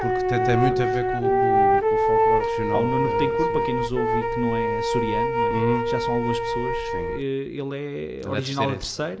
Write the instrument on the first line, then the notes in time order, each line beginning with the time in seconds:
flute
0.00 F#4
1.20 G4
1.81 A4
2.39 A#4
3.95 A4
4.20 A#4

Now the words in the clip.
Porque tem, tem muito a ver com, com, com o folclore regional. o Nuno eh, Betancourt, para quem nos ouve e que não é açoriano, não é? Uhum. já são algumas pessoas, Sim. eh, ele é é original da terceira.